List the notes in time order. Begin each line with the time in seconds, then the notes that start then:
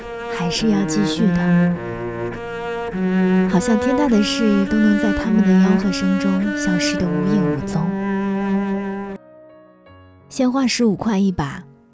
0.00 A#3
0.60 D#3
1.17 F3
1.74 A#2
2.34 A#3
2.92 F#3
3.50 B3
4.09 C#4
4.67 D4
5.24 F#3
5.83 C#4
6.43 D4
7.01 D3
7.58 G3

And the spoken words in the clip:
还是要继续的。好像天大的事都能在他们的吆喝声中消失得无影无踪。鲜花十五块一把，